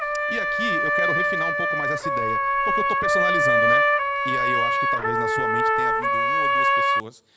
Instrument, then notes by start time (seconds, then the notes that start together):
trumpet
0.00 D5
2.02 C#5
3.02 D5
3.98 C#5
5.03 A4
6.02 C#5